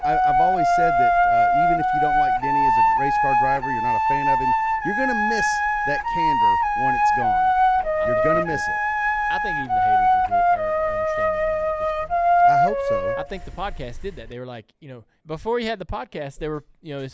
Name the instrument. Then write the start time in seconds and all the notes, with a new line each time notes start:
flute
0.00 F#5
0.56 F5
1.77 F#5
2.40 A5
2.97 G#5
3.60 A5
4.80 G#5
6.03 A#5
6.62 G#5
7.21 F#5
7.83 D#5
8.44 G#5
9.66 F#5
10.29 F5
10.56 D#5
12.09 F5
12.67 C#5